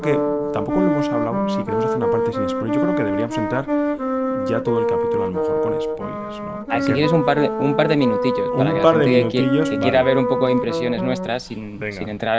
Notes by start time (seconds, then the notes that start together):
0.00 D3
0.67 D4
1.30 G3
1.65 A3
1.99 A#3
2.32 C4
2.65 D4
3.29 D#4
3.66 D4
3.97 C4
4.64 A#3
5.32 D#3
5.98 G#3
6.66 C#4
7.00 B3
7.33 A3
7.98 B3
8.65 E3
9.33 C#4
9.99 B3
10.65 E3
10.95 F#3